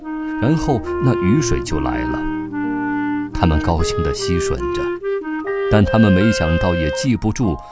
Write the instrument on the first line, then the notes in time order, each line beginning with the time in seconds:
clarinet
0.00 D#4
0.83 F4
1.66 D#4
2.48 D4
3.29 D#4
3.75 G#4
4.17 G4
4.56 F4
5.00 G4
5.21 D#4
5.43 G4
5.82 C5